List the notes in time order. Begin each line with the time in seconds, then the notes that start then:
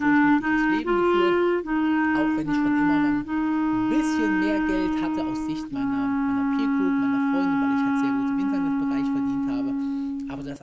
0.00 D4
0.40 D#4
0.84 F4
1.63 D#4
2.43 D4
3.24 D#4
5.70 C#4